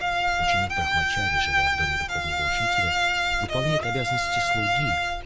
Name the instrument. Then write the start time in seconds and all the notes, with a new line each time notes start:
violin
0.00 F5
0.69 G5
2.08 F5
3.48 D#5
3.82 F5